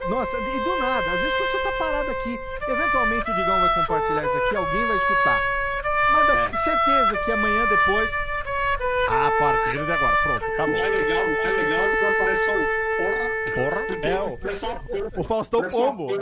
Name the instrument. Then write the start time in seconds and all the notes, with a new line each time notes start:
oboe
0.00 C5
2.60 D5
3.24 E5
3.88 A4
4.22 B4
4.54 C#5
5.83 D5
6.52 E5
7.14 D5
8.45 C#5
8.79 B4
9.09 A4
9.74 D5
10.41 A4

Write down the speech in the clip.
Nossa, e do nada, às vezes quando você tá parado aqui, eventualmente o Digão vai compartilhar isso aqui, alguém vai escutar. Mas daqui, É. certeza que amanhã depois. A partir de agora, pronto, O acabou. mais legal, o mais legal é quando aparece só o porra. Porra, é o, pomba. o Faustão uma Pombo.